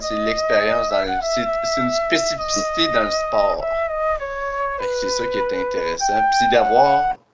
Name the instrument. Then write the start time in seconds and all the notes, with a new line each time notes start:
flute
0.00 D#5
0.89 E5
1.06 F#5
1.21 E5
2.37 D#5
3.60 E5
3.88 D#5
4.19 C#5
4.78 B4
5.99 G5
6.53 F#5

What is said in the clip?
C'est l'expérience dans le- C'est c'est une spécificité dans le sport. Fait que c'est ça qui est intéressant. Puis c'est d'avoir,